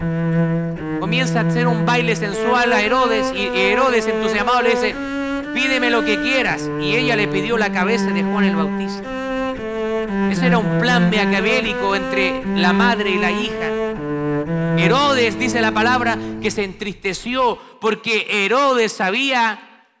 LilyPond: \new Staff \with { instrumentName = "cello" } { \time 4/4 \tempo 4 = 116 e4. dis8 e2~ | e8 a8 b8 c'4 b4 a8~ | a8 b4 cis'4 d'4.~ | d'8 d2 g4.~ |
g4. c'4 a4 g8 | f8 e8 f8 g8 a8 b8 c'4 | g4 gis4 a4 d4 | e4 a,2. | }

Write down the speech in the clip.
Comienza a hacer un baile sensual a Herodes y Herodes entusiasmado le dice, pídeme lo que quieras. Y ella le pidió la cabeza de Juan el Bautista. Ese era un plan maquiavélico entre la madre y la hija. Herodes, dice la palabra, que se entristeció porque Herodes sabía